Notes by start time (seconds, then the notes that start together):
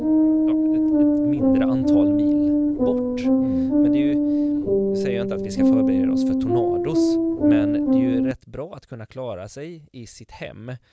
0.00 D#4
0.91 D4
1.39 C4
1.82 D4
2.78 B3
3.23 C4
3.69 D4
4.65 G3
5.56 C4
6.48 F4
6.91 E4
7.40 D4
7.85 C4